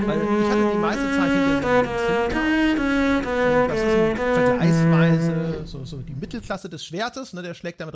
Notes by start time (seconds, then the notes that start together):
0.00 G#3
0.93 C#4
1.62 B3
1.84 A#3
2.32 D#4
2.77 C#4
3.23 B3
3.70 A3
4.16 B3
4.59 E3